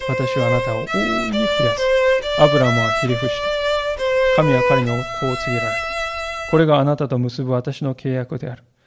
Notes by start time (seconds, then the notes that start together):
0.00 C5
0.86 E5
1.33 D5
1.77 C5
2.22 D5
2.63 E5
3.08 D5
3.97 C5
4.40 B4
4.86 E5